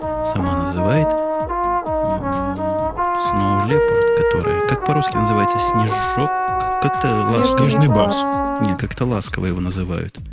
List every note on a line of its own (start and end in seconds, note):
0.00 0.37 D#4
0.41 0.75 C#4
0.75 1.48 D#4
1.48 1.84 F4
1.84 2.20 D#4
2.20 2.56 C#4
2.56 2.93 D#4
2.97 3.68 F4
3.68 4.41 A#4
4.42 4.79 G#4
4.81 5.13 F#4
5.13 5.86 F4
5.89 7.35 F#4
7.35 7.69 C4
7.69 7.87 C#4
7.89 8.07 D#4
8.07 8.80 C#4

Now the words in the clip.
сама называет– Snow Leopard, которая, как по-русски называется, снежок, как-то ласково. Снежный барс. Нет, как-то ласково его называют.